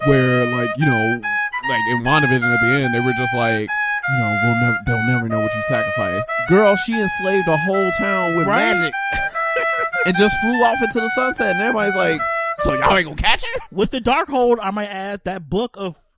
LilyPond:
\new Staff \with { instrumentName = "trumpet" } { \time 4/4 \tempo 4 = 148 dis''2 g''4 gis''8. b''16 | ais''4 gis''4 f''4 g''4~ | g''4 gis''4 f''2 | fis''4 dis''2~ dis''8 e''8 |
fis''4 gis''2 e''4~ | e''4 f''4 g''4 e''4~ | e''8 f''8 g''4 a''8 g''8 fis''4 | g''4 fis''4 e''4 d''4 | }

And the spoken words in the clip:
Where like you know, like in WandaVision at the end, they were just like. You know, we'll never, they'll never know what you sacrificed. Girl, she enslaved a whole town with Right? magic and just flew off into the sunset. And everybody's like, so y'all ain't gonna catch her? With the Darkhold, I might add that book of